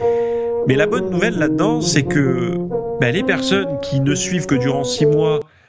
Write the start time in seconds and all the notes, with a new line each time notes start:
0.00 A#3
0.68 G#3
0.92 F#3
1.11 F3
1.35 D#3
1.81 F3
1.91 C#3
2.05 F3
2.14 C#3
2.24 F3
2.70 A#3
3.17 C4
3.60 C#4
4.06 F#3
4.52 B3
4.97 A3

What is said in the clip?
Mais la bonne nouvelle là-dedans, c'est que ben, les personnes qui ne suivent que durant six mois,